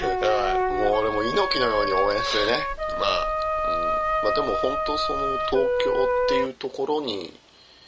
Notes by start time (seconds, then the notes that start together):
0.00 F#4
0.91 C#5
2.77 D#5
5.53 B4